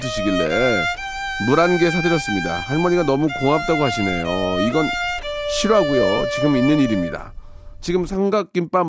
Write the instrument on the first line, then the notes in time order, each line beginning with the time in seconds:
violin
0.00 D#5
0.49 F5
0.96 G5
3.28 F5
4.24 D#5
4.72 F5
5.22 D5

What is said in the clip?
드시길래 물한개 사드렸습니다. 할머니가 너무 고맙다고 하시네요. 이건 실화고요. 지금 있는 일입니다. 지금 삼각김밥